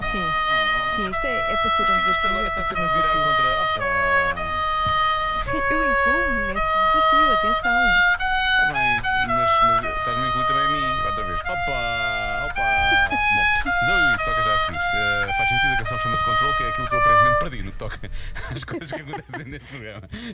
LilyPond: \new Staff \with { instrumentName = "oboe" } { \time 4/4 \tempo 4 = 110 dis''2 e''2~ | e''4 dis''2 cis''4 | dis''2 cis''2 | dis''2 f''4 fis''4 |
gis''8 fis''8 e''4 dis''2~ | dis''4 f''2 g''4 | gis''4 f''4 dis''4 f''4 | g''4 dis''2 d''4 | }